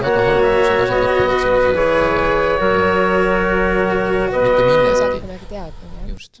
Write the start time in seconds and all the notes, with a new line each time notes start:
0.00 A#3 F#4 C#5 F#5
0.42 E5
0.87 B3 D#5
1.31 B4
1.74 E3 G#4 C#5
2.57 F#3 F#4 A#4
4.31 B3 B4 D#5